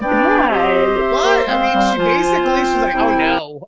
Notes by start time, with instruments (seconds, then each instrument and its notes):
0.00 bassoon B3, clarinet D4, oboe D5, flute G5
0.46 bassoon C4, clarinet G4, flute D#5
0.52 oboe C5
0.98 flute E5
1.22 bassoon A#3
1.45 bassoon G#3, clarinet C4, flute F5
1.73 bassoon G3
1.96 bassoon F3, clarinet F4, flute G#5
2.42 bassoon C4, flute G5
2.91 bassoon C3, clarinet E4
3.17 oboe A#4